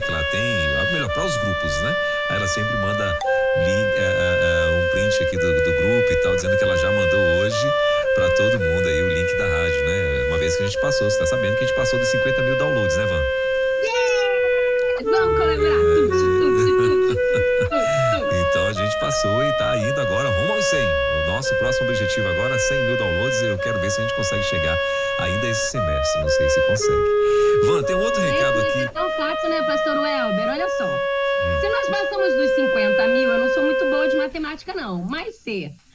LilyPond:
\new Staff \with { instrumentName = "clarinet" } { \time 4/4 \tempo 4 = 56 cis''4 d''2 c''4~ | c''4 b'4 c''4 d''8 c''8 | b'2 c''2~ | c''4 b'4 a'8 gis'8 fis'4 |
b'8 e''8 cis''8 dis''4 cis''4. | c''2 cis''2 | dis''8 c''8 gis'4 cis''4 dis''4~ | dis''8 cis''4. c''2 | }